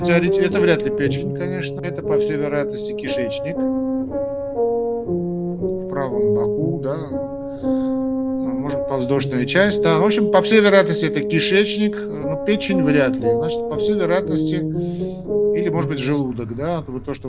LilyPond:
\new Staff \with { instrumentName = "tuba" } { \time 4/4 \tempo 4 = 118 f8 g8 gis4 cis2 | gis2 cis'4 c'4 | cis'4 ais4 f4 fis4 | gis4 cis4 cis'4 c'4~ |
c'4 cis'4 cis4 gis4~ | gis1 | cis'4 c'4 ais4 gis4 | dis4 f8 fis8 gis4 cis4 | }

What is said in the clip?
теоретически, это вряд ли печень, конечно, это, по всей вероятности, кишечник в правом боку, да, ну, может быть, подвздошная часть, да. В общем, по всей вероятности, это кишечник, э, но печень вряд ли. Значит, по всей вероятности, или, может быть, желудок, да, вы то, что